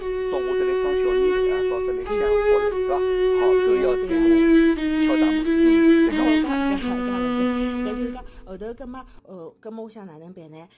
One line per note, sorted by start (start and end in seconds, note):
0.00 2.05 F#4
2.06 2.71 G#4
2.71 4.07 F#4
4.09 4.76 E4
4.76 5.44 D#4
5.45 6.11 E4
6.11 6.45 D#4
6.45 6.79 C#4
6.82 8.18 B3